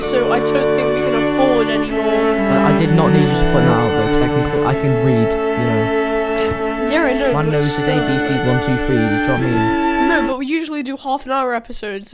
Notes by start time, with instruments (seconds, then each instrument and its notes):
0.00 cello D3, viola A3, violin F#4 D5
0.96 viola D4
1.87 cello A3, viola C#4, violin A4 E5
2.37 cello G3
2.81 cello F#3, viola D4, violin F#5
3.31 cello E3
3.78 cello D3
4.70 cello A3, viola C#4, violin E5
7.49 cello D4, viola D4, violin F#5
8.95 violin G5
9.39 cello C#4, viola E4, violin A5